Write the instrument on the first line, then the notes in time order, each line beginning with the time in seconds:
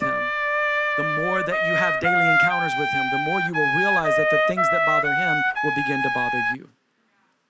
trumpet
0.00 D5
1.50 D#5
2.03 F5
2.50 G5
3.52 G#5
4.03 D#5
4.56 E5
5.03 F#5
5.54 G#5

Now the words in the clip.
Him, the more that you have daily encounters with Him, the more you will realize that the things that bother Him will begin to bother you.